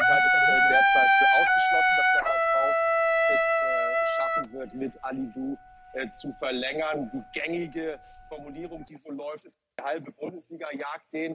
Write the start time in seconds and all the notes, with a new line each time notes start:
0.00 F#5
0.73 G5
1.46 F#5
2.24 E5
4.44 F#5